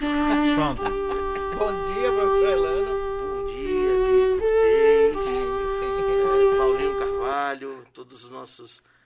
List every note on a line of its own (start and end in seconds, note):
0.00 0.74 D4
0.77 3.66 G4
3.66 4.39 F#4
4.39 5.13 A4
5.14 7.33 G4